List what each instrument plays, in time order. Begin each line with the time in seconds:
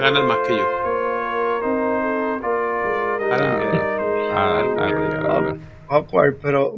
0.00 tuba A3, trombone F4, trumpet C5, horn C5
0.83 tuba A#3, trumpet C#5
1.23 horn A#4
1.61 tuba C4, trombone D#4, trumpet C5
2.01 horn A4
2.41 tuba A#3, trombone F4, horn A#4, trumpet D5
2.84 tuba G#3
3.19 tuba G3, trombone D#4, trumpet D#5
3.58 trumpet D5
3.98 tuba G#3, trumpet C5
4.38 horn G#4
4.75 tuba D#3, trumpet A#4
5.19 horn G4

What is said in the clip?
ganar más que yo. I don't Ah, get it. no. Ah, I don't I get don't it. get it either. Awkward, pero,